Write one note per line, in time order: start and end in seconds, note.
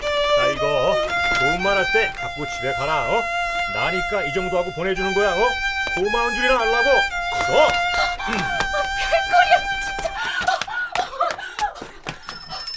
0.02 0.55 D5
0.56 1.08 D#5
1.08 1.59 F5
1.59 2.12 G5
2.17 4.95 F5
4.95 6.02 G5
6.04 6.58 G#5
6.58 7.10 G5
7.10 8.17 F5
8.18 10.18 G5